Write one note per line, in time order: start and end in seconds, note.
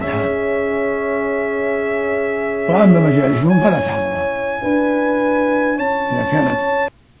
0.00 4.62 C#4
0.00 3.48 C#4
0.00 3.46 G#4
0.00 3.46 E5
3.48 6.88 E4
3.48 4.61 C#5
3.48 5.78 G#5
4.61 5.78 D4
4.61 5.76 B4
5.76 6.88 C#4
5.76 6.88 C#5
5.76 6.88 A5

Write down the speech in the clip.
الحال. وأما مجالسهم فلا تحضرها. إذا كانت